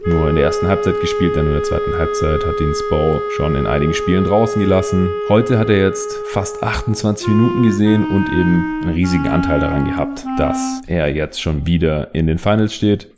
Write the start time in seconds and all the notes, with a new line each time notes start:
0.00 G#4
7.20 F4
7.82 D#4
8.99 C#4
10.21 C4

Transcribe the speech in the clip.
Nur in der ersten Halbzeit gespielt, dann in der zweiten Halbzeit hat ihn Spo schon in einigen Spielen draußen gelassen. Heute hat er jetzt fast 28 Minuten gesehen und eben einen riesigen Anteil daran gehabt, dass er jetzt schon wieder in den Finals steht.